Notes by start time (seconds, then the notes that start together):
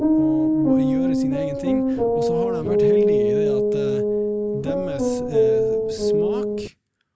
0.00 D#4
0.64 C4
1.31 C#4
1.63 C4
1.97 A#3
2.64 G#3
4.65 C#4
4.98 B3
5.31 A3
5.98 G#3